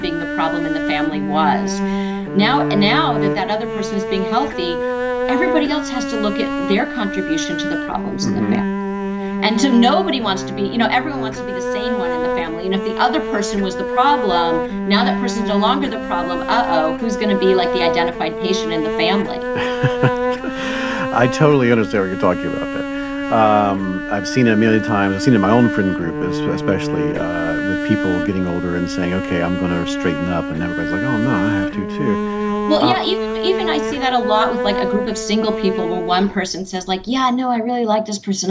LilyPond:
\new Staff \with { instrumentName = "cello" } { \time 4/4 \tempo 4 = 53 d'4 g4 d4 a4 | b4 cis'4 d'4 g4~ | g4 c4 b4 a4 | b4 g4 c'4 b4 |
a4 b4 c'4 cis'4~ | cis'4 d'2 d4 | d'4 cis'2 d'4 | gis4 a4 b4 a4 | }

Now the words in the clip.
being the problem in the family was now now that that other person is being healthy everybody else has to look at their contribution to the problems mm-hmm. in the mm-hmm. family And so nobody wants to be, you know, everyone wants to be the sane one in the family. And if the other person was the problem, now that person's no longer the problem. Uh oh, who's going to be like the identified patient in the family? I totally understand what you're talking about there. Um, I've seen it a million times. I've seen it in my own friend group, especially uh, with people getting older and saying, "Okay, I'm going to straighten up," and everybody's like, "Oh no, I have to too." Well, yeah, uh, even even I see that a lot with like a group of single people where one person says like, "Yeah, no, I really like this person.